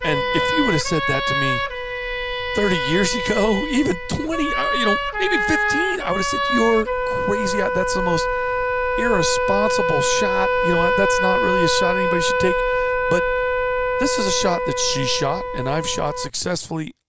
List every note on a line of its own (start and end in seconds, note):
0.00 0.84 B4
0.84 1.69 C#5
1.69 4.26 B4
4.31 5.12 C#5
5.12 5.98 G#4
5.99 6.85 C#5
6.85 16.28 B4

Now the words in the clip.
and if you would have said that to me 30 years ago, even 20, uh, you know, maybe 15, I would have said, You're crazy. That's the most irresponsible shot. You know, that's not really a shot anybody should take. But this is a shot that she shot, and I've shot successfully